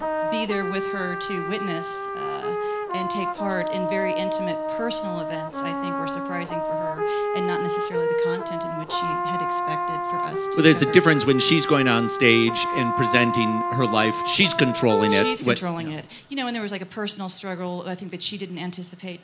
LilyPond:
\new Staff \with { instrumentName = "trombone" } { \time 4/4 \tempo 4 = 125 dis'4 g'2.~ | g'4 gis'4 f'4 dis'4~ | dis'2.~ dis'8 cis'8~ | cis'4. dis'4 gis'4.~ |
gis'8 ais'4 e'4 f'4.~ | f'4. g'4 gis'4 g'8~ | g'2 f'2~ | f'2 e'4 a'4 | }